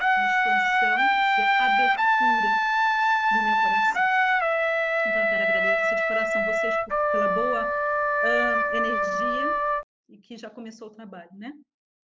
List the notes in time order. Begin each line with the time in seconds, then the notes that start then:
0.00 F#5
0.97 G5
1.97 A5
3.94 F#5
4.41 E5
6.90 D5